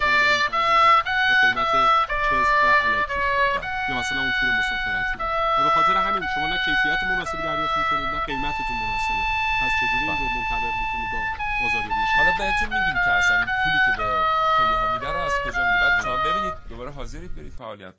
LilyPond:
\new Staff \with { instrumentName = "oboe" } { \time 4/4 \tempo 4 = 116 d''4 e''4 fis''4 e''4 | d''2 cis''4 fis''4~ | fis''2 e''2 | fis''2 e''2 |
a''1~ | a''2 gis''4 a''4 | gis''8 fis''8 f''4 fis''4 dis''4~ | dis''4 cis''4 f''4 dis''4 | }